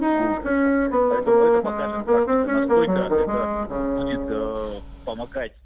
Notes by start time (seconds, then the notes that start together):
0.00 D#4
0.44 C#4
0.90 B3
1.25 A#3
1.62 G#3
2.06 A#3
2.26 C4
2.46 C#4
2.69 A#3
2.86 F#3
3.09 D#3
3.26 G#3
3.69 C#3